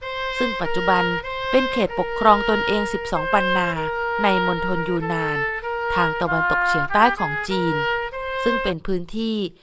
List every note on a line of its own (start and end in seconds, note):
0.01 0.63 C5
0.63 1.23 A#4
1.23 1.85 C5
1.89 3.14 A#4
3.14 3.75 C5
3.75 5.00 A#4
5.01 5.62 A4
5.62 6.24 A#4
6.25 6.88 F4
6.89 7.17 G4
7.17 7.48 G#4
7.49 8.11 A#4
8.12 8.73 C5